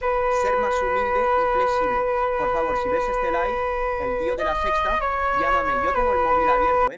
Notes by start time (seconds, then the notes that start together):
0.01 B4
4.38 D#5
5.01 C#5
5.94 B4